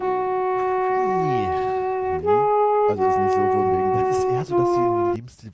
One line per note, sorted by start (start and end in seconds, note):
0.00 2.20 F#4
2.22 2.94 G#4
2.94 4.42 F#4
4.46 5.16 F4